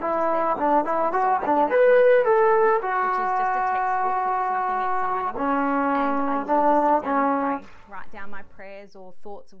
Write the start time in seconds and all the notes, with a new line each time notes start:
0.00 E4
0.57 D4
0.84 E4
1.12 F#4
1.45 D4
1.70 B4
2.24 A4
2.81 F#4
5.37 C#4
6.46 D4
7.05 C#4